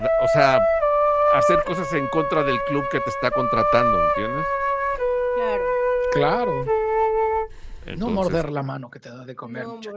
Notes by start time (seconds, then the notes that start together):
0.00 E5
0.80 D5
1.64 C#5
3.30 D5
4.13 C#5
4.98 B4
6.66 A4